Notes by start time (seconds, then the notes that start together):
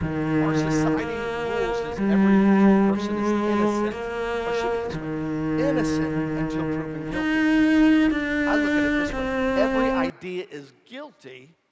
0.01 D#3
0.98 A#3
1.97 G3
2.93 G#3
3.91 A#3
4.92 D#3
7.12 D#4
8.10 D4
9.12 C4